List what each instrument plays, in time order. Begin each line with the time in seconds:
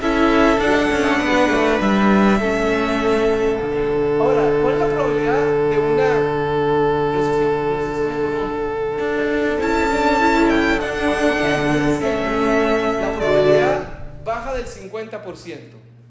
0.00 cello C#4, viola E4, violin A4 E5
0.57 cello D4, viola D4, violin F#5
0.91 cello C#4
1.18 cello B3, violin B4
1.49 cello A3
1.80 cello G3, violin E5
2.39 cello A3, viola C#4, violin A4
3.60 cello D3, viola D4, violin F#5
8.98 cello D4
9.59 cello C#4, viola E4, violin A5
9.91 viola D4
10.19 viola E4
10.49 violin G5
10.79 viola D4, cello D4, violin F#5
11.41 cello D3
11.99 cello A3, viola C#4, violin E5
13.19 cello D3, viola F#4, violin D5